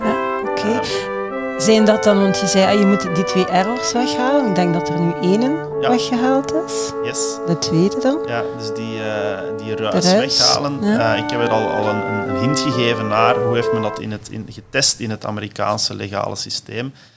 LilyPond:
<<
  \new Staff \with { instrumentName = "trumpet" } { \time 4/4 \tempo 4 = 137 c''4 d''2 e''4 | fis''4 g''4 e''4 d''4 | e''4 fis''2.~ | fis''4 e''2.~ |
e''1~ | e''1~ | e''4 fis''4 g''4 f''4 | e''4 d''2 c''4 | }
  \new Staff \with { instrumentName = "horn" } { \time 4/4 g'4. a'8 b'4 c''4~ | c''4 d''4 c''4 b'4 | a'1~ | a'1~ |
a'1~ | a'1~ | a'2 g'2~ | g'4 a'4 b'4 a'4 | }
  \new Staff \with { instrumentName = "trombone" } { \time 4/4 e'4 d'4 g'2 | a'4 g'2~ g'8 fis'8 | e'4 d'2.~ | d'4 cis'2.~ |
cis'1~ | cis'1~ | cis'4 d'2. | c'2 b4 e'4 | }
  \new Staff \with { instrumentName = "tuba" } { \time 4/4 c'4 b4 g4 c'4 | b8 a8 b4 c'4 b4 | cis'4 d'2 d4~ | d4 a2.~ |
a1~ | a1~ | a4 d'4 b2 | c'4 fis4 gis4 a4 | }
>>